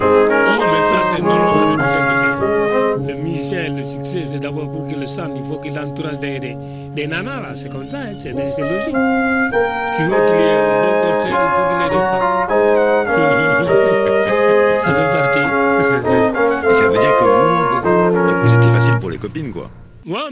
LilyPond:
<<
  \new Staff \with { instrumentName = "trumpet" } { \time 4/4 \tempo 4 = 101 gis'8 ais'8 c''4 cis''4 f''4 | dis''4 f''2.~ | f''1~ | f''2~ f''8 dis''8 f''4 |
g''4 gis''2. | ais''4 gis''8 fis''8 f''4 dis''4~ | dis''4 f''2 dis''8 f''16 fis''16 | f''8 dis''8 cis''4 c''8 ais'4. | }
  \new Staff \with { instrumentName = "horn" } { \time 4/4 dis'4 gis'2.~ | gis'1~ | gis'1~ | gis'1 |
ais'4 c''2 cis''4~ | cis''4 c''4 cis''2 | c''4 cis''4 gis'4 a'8 ais'8 | c''4. ais'8 a'4 f'4 | }
  \new Staff \with { instrumentName = "trombone" } { \time 4/4 c'8 cis'8 dis'4 gis4 cis'4~ | cis'8 c'8 cis'2.~ | cis'1~ | cis'1~ |
cis'4 dis'2 f'4 | fis'8 f'8 dis'4 cis'4 ais'4 | gis'2 cis'4 dis'8 cis'8 | c'8 f'4. dis'8 cis'4. | }
  \new Staff \with { instrumentName = "tuba" } { \time 4/4 gis4. fis8 f8 dis8 cis4 | gis4 cis2.~ | cis1~ | cis2 cis'4 c'4 |
ais4 gis2 cis'4 | fis4 gis4 ais4 g4 | gis4 cis4 cis'4 c'8 ais8 | a4 ais4 f4 ais,4 | }
>>